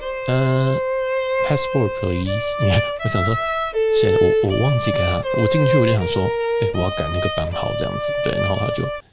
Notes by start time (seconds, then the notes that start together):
0.00 C5
2.26 D5
2.99 E5
3.73 A4
4.49 D5
5.22 C5
5.98 A#4
6.73 D#5
7.52 D5